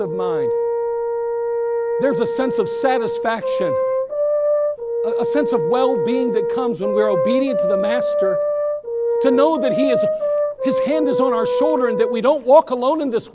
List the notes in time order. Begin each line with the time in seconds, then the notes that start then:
0.00 A#4
3.40 C5
4.09 D5
4.78 A#4
6.81 C5
7.46 D5
8.84 A#4
9.54 D#5
10.20 D5
10.58 C5
10.90 B4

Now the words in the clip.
of mind. There's a sense of satisfaction, a, a sense of well being that comes when we're obedient to the Master. To know that he is, His hand is on our shoulder and that we don't walk alone in this